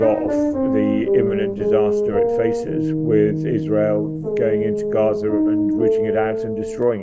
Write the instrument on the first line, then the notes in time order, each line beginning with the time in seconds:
tuba
0.00 D#4
0.27 D4
0.53 C4
1.05 G3
1.59 G#3
2.12 A#3
2.65 D#3
4.23 G#3
5.28 D#4
5.78 A3